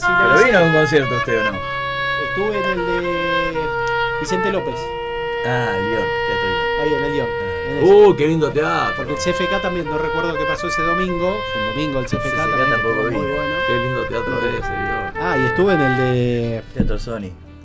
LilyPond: \new Staff \with { instrumentName = "oboe" } { \time 4/4 \tempo 4 = 119 f'4 gis'4 cis''8 c''8 cis''4~ | cis''4 c''8 ais'8 c''4 ais'4~ | ais'8 a'8 ais'2.~ | ais'1~ |
ais'4 d''4 c''4. ais'8~ | ais'8 c''8 d''4 c''2 | d''2 c''2 | b'4 g'4 a'4 g'4 | }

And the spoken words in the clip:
Sí, le ¿Pero avisé. vino a un concierto usted o no? Estuve en el de Vicente López, Ah, el York, Teatro York. ahí en el York. Ah. en. Uh, qué lindo teatro. Porque el CFK también, no recuerdo qué pasó ese domingo. Fue un domingo el CFK, CFK también, que tampoco estuvo muy bueno. Qué lindo teatro es, señor. Ah, y estuve en el de. Teatro Sony.